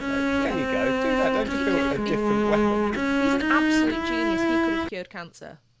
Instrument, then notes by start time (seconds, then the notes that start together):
cello
0.00 C#4
0.49 C4
1.47 C#4
1.96 G#3
2.95 C#4
3.40 D#4
3.90 E4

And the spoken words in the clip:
Like Yeah. there you go. Do that. Don't He- just he build a he- different weapon. He's an absolute genius. He could have cured cancer.